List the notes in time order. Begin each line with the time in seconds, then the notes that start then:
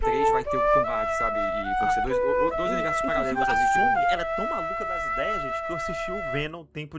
0.02 A4
0.45 D5
0.83 E5
1.64 F#5
2.08 B4
2.50 E5
3.34 G5
3.95 F5
4.15 E5